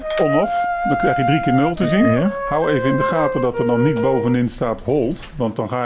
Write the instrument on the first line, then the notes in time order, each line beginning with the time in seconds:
flute
0.00 D#5
0.42 F5
1.75 D#5
2.16 C#5
2.60 C5
3.52 A#4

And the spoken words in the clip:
on-off, dan krijg je drie keer nul te zien. Ja? Hou even in de gaten dat er dan niet bovenin staat hold, want dan ga